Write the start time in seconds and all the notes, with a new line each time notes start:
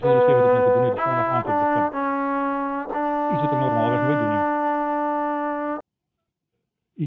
0.01 B3
0.96 E4
1.46 D4
1.91 C#4
2.93 D4